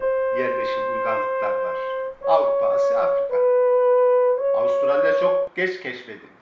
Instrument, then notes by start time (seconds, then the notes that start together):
horn
0.00 C5
2.21 C#5
3.30 B4
4.37 C#5